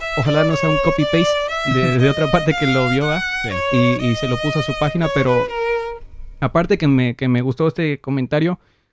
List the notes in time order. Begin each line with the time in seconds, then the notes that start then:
0.00 E5
0.26 D5
0.50 C#5
0.98 D5
1.48 E5
1.99 D#5
2.50 F5
3.01 F#5
3.50 C#5
3.98 D#5
5.02 C#5
5.26 B4
5.48 A#4